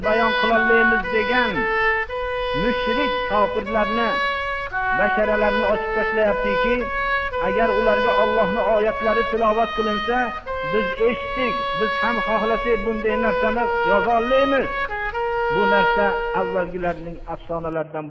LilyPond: \new Staff \with { instrumentName = "oboe" } { \time 4/4 \tempo 4 = 115 b'4 fis'4 b'4 a'4 | b'2. cis''4~ | cis''4 fis'4 b'4 a'4 | b'4 cis''4 b'2~ |
b'4 cis''4 dis''2 | c''4 cis''2.~ | cis''4 b'4 ais'4 dis''4 | cis''8 gis'8 ais'2. | }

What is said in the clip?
bayon qilolmaymiz degan mushrik kofirlarni basharalarini ochib tashlayaptiki agar ularga ollohni oyatlari tilovat qilinsa biz eshitdik biz ham xohlasak bunday narsani yoza olmaymiz. Bu narsa avvalgilarning afsonalaridan